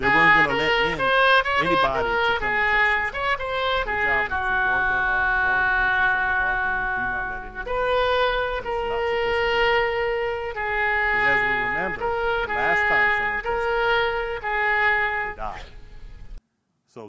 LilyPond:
\new Staff \with { instrumentName = "oboe" } { \time 4/4 \tempo 4 = 125 gis'4 ais'4 c''4 cis''8 c''8 | ais'4 gis'4. cis''8 c''4 | gis'4 fis'2.~ | fis'1 |
b'2 ais'2~ | ais'2 gis'2~ | gis'4 ais'4 gis'2 | ais'2 gis'2 | }